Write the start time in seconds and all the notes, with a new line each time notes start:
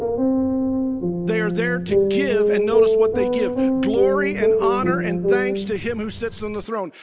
0.00 A#3
0.17 C4
1.01 F3
1.90 G3
2.28 G#3
2.70 A3
3.13 B3
3.55 C4
3.94 G3
4.39 A3
4.60 G3
4.83 F3
5.23 G3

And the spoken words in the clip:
They are there to give, and notice what they give glory and honor and thanks to Him who sits on the throne.